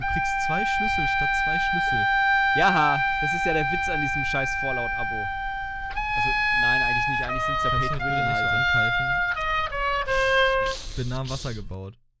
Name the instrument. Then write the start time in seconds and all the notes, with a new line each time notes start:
oboe
0.00 G5
5.95 G#5
7.27 D#5
7.99 F5
9.35 D#5
9.71 C#5
10.06 C5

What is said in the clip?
Du kriegst zwei Schlüssel statt zwei Schlüssel. Ja, das ist ja der Witz an diesem scheiß Fallout-Abo. Also, nein, eigentlich nicht. Eigentlich sind es ja Pay-to-Win-Inhalte. nicht so ankeifen? Ich bin nah am Wasser gebaut.